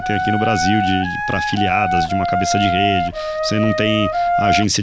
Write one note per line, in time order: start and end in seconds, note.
0.00 1.02 F#5
1.02 1.54 G#5
1.55 2.06 F#5
2.08 3.11 F5
3.11 4.12 D#5
4.12 4.64 F5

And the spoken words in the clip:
tem aqui no Brasil de, de para afiliadas de uma cabeça de rede. Você não tem agência